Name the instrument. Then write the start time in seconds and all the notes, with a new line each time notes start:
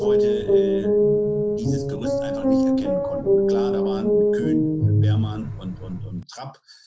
tuba
0.00 G#3
0.47 G3
0.82 G#3
1.64 C#3
2.03 C#4
2.42 C4
2.84 C#4
3.24 G3
4.03 G#3
4.41 D#3
4.81 G#2